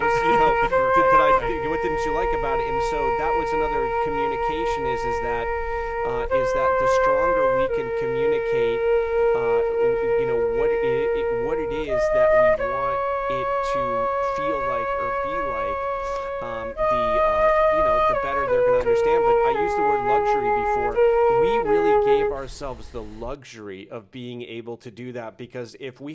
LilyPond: \new Staff \with { instrumentName = "flute" } { \time 4/4 \tempo 4 = 86 ais'4 c''4 ais'2~ | ais'1~ | ais'4 c''2 ais'4~ | ais'1~ |
ais'4 dis''4 cis''2~ | cis''1 | dis''2 cis''8 b'8 ais'4 | gis'2 ais'4 gis'4 | }